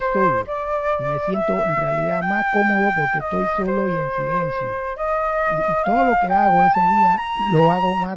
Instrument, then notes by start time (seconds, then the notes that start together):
flute
0.00 C5
0.46 D5
1.33 E5
2.21 G5
3.20 D#5
3.66 C5
4.97 D#5
5.83 F5
6.29 G5
6.73 A5
7.17 A#5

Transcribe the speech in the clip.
solo y me siento en realidad más cómodo porque estoy solo y en silencio. Y, todo lo que hago ese día lo hago más